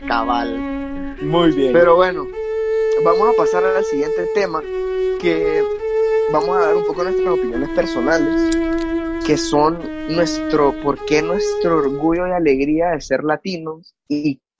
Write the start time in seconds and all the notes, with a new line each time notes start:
0.00 C#4
1.17 F#4
2.32 A4
4.62 F#4
5.20 G#4
5.78 A4
6.35 G#4
6.94 F#4
7.52 E4
9.79 D#4
10.96 G#4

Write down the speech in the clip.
Cabal. Muy bien. Pero bueno, vamos a pasar al siguiente tema, que vamos a dar un poco nuestras opiniones personales, que son nuestro, por qué nuestro orgullo y alegría de ser latinos y